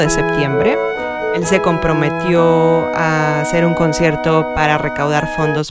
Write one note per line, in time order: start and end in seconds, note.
0.00 0.47 E3
0.00 0.95 E4
0.00 0.47 G#4
0.00 0.46 G#5
0.46 0.97 A3
0.46 0.94 C#5
0.46 1.39 F#5
0.94 1.20 B3
0.94 1.42 D#4
0.94 5.59 B4
1.20 1.43 A3
1.41 1.67 G#3
1.41 2.34 E4
1.41 2.33 G#5
1.67 1.89 F#3
1.89 2.35 E3
2.33 5.37 B3
2.33 5.59 D#4
2.33 5.12 F#5
5.13 5.59 G#5
5.39 5.59 A#3